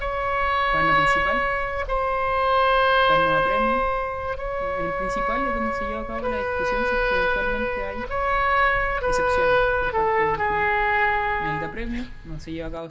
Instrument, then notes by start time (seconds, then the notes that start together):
oboe
0.00 C#5
1.88 C5
4.37 C#5
6.22 B4
8.09 C#5
9.01 B4
9.92 A4
10.38 G#4